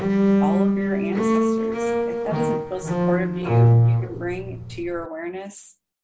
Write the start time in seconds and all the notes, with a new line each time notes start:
0.00 G3
1.18 A3
1.73 A#3
2.31 D#3
2.88 F3
3.47 A#2